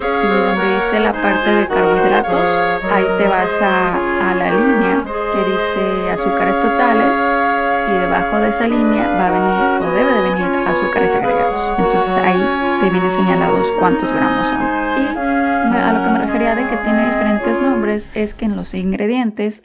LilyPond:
<<
  \new Staff \with { instrumentName = "flute" } { \time 4/4 \tempo 4 = 107 f''4 fis''4 gis''4 fis''4 | f''4 dis''2 cis''4~ | cis''4 dis''2 f''4~ | f''2.~ f''8 dis''8 |
f''8 fis''4 gis''2 fis''8 | f''8 fis''4. gis''4 ais''4~ | ais''4 gis''2 f''4 | fis''4 dis''8 cis''8 dis''4 cis''4 | }
  \new Staff \with { instrumentName = "oboe" } { \time 4/4 cis''2 c''4 ais'8 c''8 | cis''4. ais'8 c''4 gis'4 | g'4 c''2 cis''4~ | cis''2.~ cis''8 b'8~ |
b'8 ais'4 dis''4 cis''4. | b'16 cis''2.~ cis''8.~ | cis''4 dis''4 c''4 gis'4 | ais'4 gis'2. | }
  \new Staff \with { instrumentName = "clarinet" } { \time 4/4 gis'4 ais'4 dis'8 f'8 fis'4 | gis'4 ais'4 gis'8 fis'8 f'4 | dis'8 cis'8 gis'2.~ | gis'1~ |
gis'8 fis'2 f'4 fis'8 | gis'4 fis'4. f'8 fis'4~ | fis'8 dis'2~ dis'8 cis'4~ | cis'4. c'16 ais16 c'4 f'4 | }
  \new Staff \with { instrumentName = "bassoon" } { \time 4/4 cis'8 c'8 ais4 gis4 dis4 | f4 fis4 gis4 cis4 | ais4 gis2 cis'4~ | cis'2.~ cis'8 d'8~ |
d'8 dis'8 cis'8 b4 cis'8 b8 ais8 | b8 gis8 ais8 fis8 cis'4 fis4 | ais4 c'4 gis4 cis'4 | fis4 gis2 cis4 | }
>>